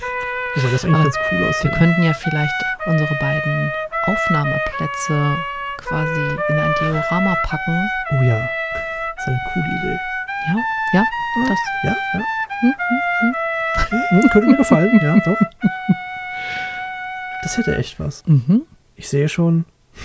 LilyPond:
\new Staff \with { instrumentName = "trumpet" } { \time 4/4 \tempo 4 = 108 b'4. cis''8 dis''4 e''4 | fis''4 dis''2 e''4 | dis''8 cis''2 b'4 d''8~ | d''8 e''4 fis''4 e''4.~ |
e''8 fis''2 g''8 a''4 | ais''4 g''4 a''8 g''8 f''4 | e''4 f''4 e''2 | fis''1 | }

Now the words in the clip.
Wobei das eigentlich Aber ganz cool Wir aussieht. könnten ja vielleicht unsere beiden Aufnahmeplätze quasi in ein Diorama packen. Oh ja, das ist eine coole Idee. Ja, ja, Ah. das. Ja, ja. Hm, hm, könnte mir gefallen, ja, doch. Das hätte echt was. Mhm. Ich sehe schon,